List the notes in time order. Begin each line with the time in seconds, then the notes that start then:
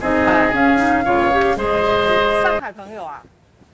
0.00 C4 D#4 G#4 D#5
0.52 C#4 F5
0.77 D#4
1.04 C#3 F4 C#5
1.31 G4
1.56 G#3 G#4 C5 D#5